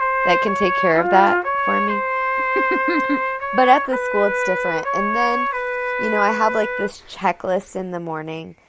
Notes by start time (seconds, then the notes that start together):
0.00 C5
0.46 C#5
0.97 F4
1.43 C#5
1.88 C5
3.40 C#5
3.91 B4
4.84 C#5
5.52 B4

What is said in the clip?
that can take care of that for me? but at the school, it's different. And then, you know, I have like this checklist in the morning.